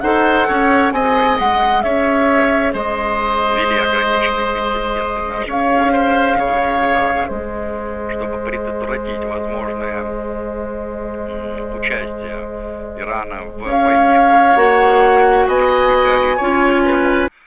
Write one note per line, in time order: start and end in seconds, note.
0.00 0.47 D#4
0.00 0.92 A4
0.00 0.47 C5
0.00 0.91 F#5
0.47 0.92 C#4
0.47 0.93 C#5
0.92 1.38 C4
0.92 14.55 G#4
0.92 1.83 D#5
0.92 1.37 G#5
1.39 1.84 G#3
1.39 1.81 F#5
1.81 2.73 C#4
1.81 2.73 C#5
1.81 2.72 E5
2.73 5.46 G#3
2.73 5.45 C5
2.73 5.47 D#5
5.46 6.35 C#4
5.46 5.92 C#5
5.46 7.28 F5
5.92 6.37 C5
6.35 7.26 C#3
6.35 7.28 C#5
7.28 13.64 G#3
7.28 13.64 C5
7.28 13.65 D#5
13.64 14.55 C#4
13.64 15.47 C#5
13.64 14.56 F5
14.55 15.46 A#3
14.55 16.37 F#4
14.55 15.47 F#5
15.47 16.38 B3
15.47 16.36 D#5
15.47 17.28 G#5
16.36 17.28 C#4
16.36 17.28 F4
16.36 16.82 C#5
16.84 17.28 B4